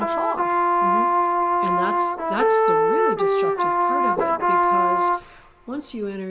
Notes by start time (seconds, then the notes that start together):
0.00 E4
0.37 F4
2.18 E4
2.38 A4
3.17 G4
3.57 F4
4.19 E4
4.40 F4